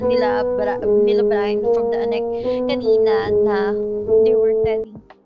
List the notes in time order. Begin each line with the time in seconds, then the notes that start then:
0.00 B3
0.81 G#3
1.62 A#3
2.43 B3
2.83 A3
3.25 G#3
4.07 A3